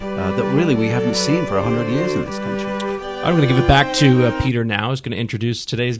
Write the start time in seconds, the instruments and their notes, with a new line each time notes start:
0.00 cello G3, viola G4, violin B4 D5
0.73 cello F#3, viola A4, violin A4
1.12 violin B4
1.46 cello D3, viola G4
1.53 violin C5
1.86 viola F#4
2.25 cello G3, viola G4, violin B4
2.98 cello B3, violin D5 G5
3.39 viola F4
3.73 cello C4, viola D#4, violin C5
4.12 violin A#4